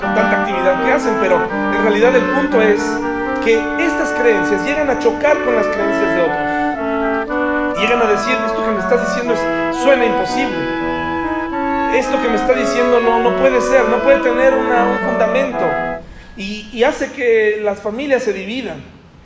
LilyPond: <<
  \new Staff \with { instrumentName = "flute" } { \time 4/4 \tempo 4 = 120 g'2 a'4 ais'4 | c''4 ais'2 a'4~ | a'2~ a'8 d''4 e''8~ | e''8 fis''4 e''4 d''4.~ |
d''8 cis''4. d''8 e''4 fis''8~ | fis''4 gis''2 a''4 | gis''8 fis''8 e''4 fis''8 e''8 d''4 | e''8 d''8 cis''4 d''4 e''4 | }
  \new Staff \with { instrumentName = "oboe" } { \time 4/4 d'4 dis'4 e'8 fis'8 g'4 | a'4 g'8 fis'8 g'4 fis'4~ | fis'2~ fis'8 a'4.~ | a'2 g'8 fis'4 e'8~ |
e'4. fis'4 gis'4 b'8~ | b'2. cis''4 | dis''4 cis''2 b'4~ | b'4 a'2 gis'4 | }
  \new Staff \with { instrumentName = "clarinet" } { \time 4/4 ais4 c'2 d'4~ | d'1~ | d'2~ d'8 fis'4 e'8~ | e'8 d'4 cis'4 d'4 b8~ |
b8 a2 e'4.~ | e'8 dis'8 e'2. | dis'4 gis'4 fis'2 | e'2 a4 b4 | }
  \new Staff \with { instrumentName = "bassoon" } { \time 4/4 g4 c'8 ais8 a4 g4 | fis4 g8 a8 ais8 c'8 d'4~ | d'2.~ d'8 cis'8~ | cis'8 d'4 a4 b4 gis8~ |
gis8 a4 fis4 e4 b8~ | b8 b,4 e,4 dis'8 cis'4 | c'4 cis'8 b8 ais8 fis8 b8 a8 | gis4 a8 g8 fis4 e4 | }
>>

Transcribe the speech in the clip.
Con tanta actividad que hacen, pero en realidad el punto es que estas creencias llegan a chocar con las creencias de otros. Y llegan a decir, esto que me estás diciendo es, suena imposible. Esto que me está diciendo no, no puede ser, no puede tener un fundamento. Y, y, hace que las familias se dividan,